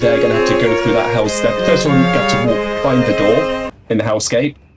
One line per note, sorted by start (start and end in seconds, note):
0.00 0.31 C#4
0.00 1.23 F4
0.00 0.62 G#4
0.00 1.23 C#5
0.31 0.61 C4
0.61 1.23 A#3
0.61 1.24 A#4
1.24 1.56 G#3
1.24 3.70 G#4
1.24 1.85 C5
1.24 1.86 D#5
1.59 1.84 F#3
1.84 2.15 F3
1.84 2.47 C#5
1.84 2.47 F5
2.16 2.46 G3
2.46 2.77 G#3
2.46 3.70 C5
2.46 3.70 D#5
2.78 3.09 A#3
3.09 3.70 C4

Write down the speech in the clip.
they're going to have to go through that hell step. First of all, they have to walk, find the door in the hellscape,